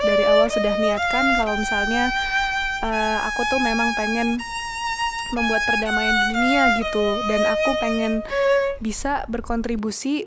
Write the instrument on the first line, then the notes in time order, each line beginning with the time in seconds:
violin
0.00 D5
0.49 D#5
0.96 F5
1.46 G5
2.91 G#5
4.38 A#5
5.36 G#5
5.86 F#5
6.33 F5
6.81 D#5
8.29 C#5